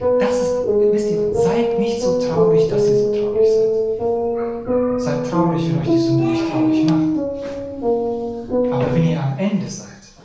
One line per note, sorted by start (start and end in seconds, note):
0.01 0.66 B3
0.66 1.32 G#3
1.34 2.01 A#3
2.01 2.34 B3
2.34 2.68 A3
2.70 3.33 G#3
3.33 3.99 A3
3.99 4.65 A#3
4.66 5.32 B3
5.32 5.82 E3
5.86 6.49 E4
6.49 7.15 D#4
7.15 7.82 C#4
7.82 8.48 A#3
8.51 9.17 B3